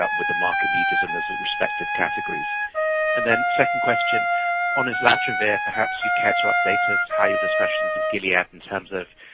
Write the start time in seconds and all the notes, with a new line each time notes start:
0.00 G#5
0.51 G5
1.07 G#5
2.74 D#5
3.30 F5
4.91 F#5
5.45 G#5
5.73 F#5
6.00 F5
7.10 D#5